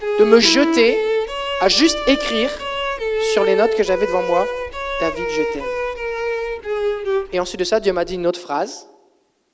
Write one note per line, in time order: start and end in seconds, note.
0.00 0.43 G#4
0.43 0.86 E4
0.86 1.27 A4
1.27 1.70 C#5
1.70 2.56 D5
2.59 2.98 C#5
2.98 3.84 A4
3.84 4.70 B4
4.72 5.14 C#5
5.14 5.57 A#4
5.59 5.95 B4
5.95 6.59 A#4
6.63 7.04 G#4
7.04 7.26 G4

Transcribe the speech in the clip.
de me jeter à juste écrire sur les notes que j'avais devant moi, David, je t'aime. Et ensuite de ça, Dieu m'a dit une autre phrase,